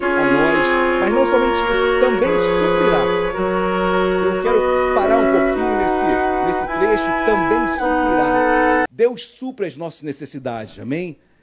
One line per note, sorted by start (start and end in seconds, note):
0.00 0.53 C#4
0.00 1.67 F4
0.00 1.11 G#4
0.00 4.43 C#5
0.53 1.08 C4
1.10 2.21 A#3
1.10 2.22 A#4
1.67 2.22 F#4
2.22 3.34 F3
2.22 3.32 G#4
2.22 3.33 B4
3.32 4.44 F#3
3.32 6.66 F#4
3.32 4.44 A#4
4.43 4.99 B3
4.43 8.32 B4
4.43 4.99 D#5
5.00 5.54 C#4
5.00 5.56 E5
5.54 6.65 D#4
5.54 6.66 F#5
6.66 7.78 E4
6.66 7.78 G#5
7.78 8.86 B3
7.78 8.86 D#4
7.78 8.86 F#5
8.32 8.86 A4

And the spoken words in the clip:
a nós. Mas não somente isso, também suprirá. Eu quero parar um pouquinho nesse, nesse trecho, também suprirá. Deus supra as nossas necessidades, amém?